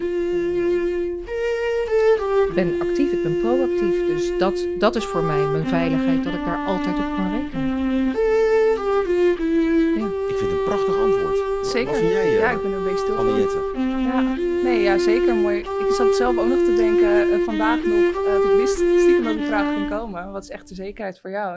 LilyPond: \new Staff \with { instrumentName = "viola" } { \time 4/4 \tempo 4 = 96 f'2 ais'4 a'8 g'8 | f'1 | g'4 c'4 d'2 | c'4 a'4 g'8 f'8 e'4 |
g'2. a'4 | g'2 c'4 f'4~ | f'4 g'4 f'2 | dis'8 f'8 g'4 f'8. dis'16 d'4 | }